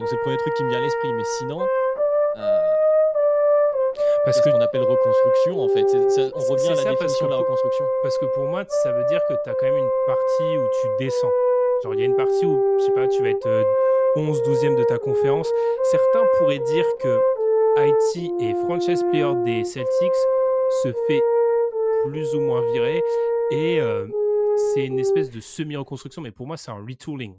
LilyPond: \new Staff \with { instrumentName = "horn" } { \time 4/4 \tempo 4 = 76 ais'2 c''8 d''8 dis''4 | d''8. c''16 d''4 c''4 g'4 | c''2. d''4 | c''2 b'4 g'4~ |
g'4 c''4 ais'4 gis'8 ais'8 | c''4 ais'8 c''8 a'4 f'4~ | f'4 c''4. ais'4 a'8 | ais'2~ ais'8 gis'4 g'8 | }